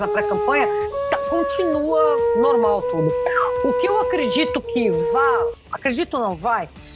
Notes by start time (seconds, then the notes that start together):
0.01 G#4
0.91 C#5
1.87 A#4
2.79 B4
4.64 A#4